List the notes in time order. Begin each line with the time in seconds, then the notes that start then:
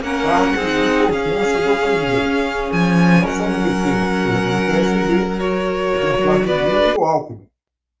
0.00 A#3 C#4 A#4 F#5
0.55 C4 D#4 G#4
1.09 C#4 F5
2.72 F3 G#5
3.21 F#3 A#4 F#5
5.39 F#4 C#5
5.97 A#3
6.18 F#3
6.45 B3 B4 D5
6.70 D4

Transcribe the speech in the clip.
cargos de confiança do presidente. Não só do PT, mas, por exemplo, do PSB, tem o Flávio Dino e o Alckmin.